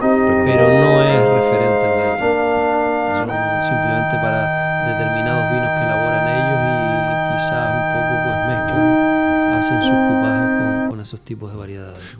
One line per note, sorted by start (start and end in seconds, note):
0.00 0.56 C4
0.00 2.18 D#4
0.00 1.08 G4
0.00 1.09 D#5
0.56 1.09 A#3
1.08 2.18 G#3
1.08 2.17 C5
1.08 3.27 F5
2.17 3.28 A#3
2.17 3.27 D4
2.17 10.90 A#4
3.27 8.72 D#3
3.27 10.91 D#4
3.27 10.91 G5
8.72 9.81 D#4
9.82 10.91 C4